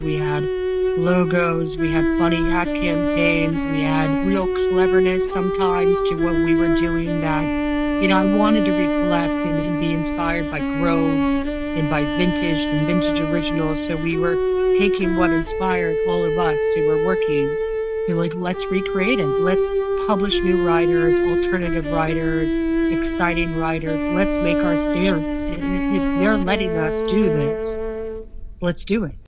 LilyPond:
\new Staff \with { instrumentName = "viola" } { \time 4/4 \tempo 4 = 68 fis'2 e'4 d'4 | cis'4 fis'4 g'4 e'4 | d'1 | cis'4 d'2. |
fis'4 e'8 a'2~ a'8~ | a'4 g'2 f'4~ | f'8 e'16 d'16 e'2 d'4~ | d'4 cis'4 a2 | }